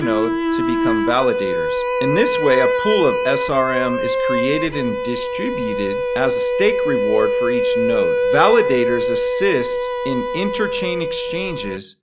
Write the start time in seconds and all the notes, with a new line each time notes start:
0.00 E4
1.15 B4
3.51 C5
4.71 B4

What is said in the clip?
node to become validators. In this way, a pool of SRM is created and distributed as a stake reward for each node. Validators assist in interchain exchanges